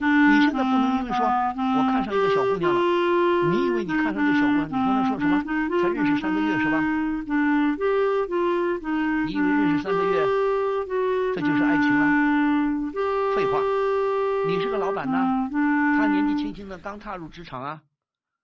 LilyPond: \new Staff \with { instrumentName = "clarinet" } { \time 4/4 \tempo 4 = 116 d'4 c'4 b4 c'4 | g'4 f'2~ f'8 dis'8 | d'4 c'4 d'8 dis'8 f'8 d'8 | dis'2 d'4 g'4 |
f'4 dis'4 d'4 g'4~ | g'4 fis'4 d'2~ | d'4 g'2.~ | g'4 c'4 d'2 | }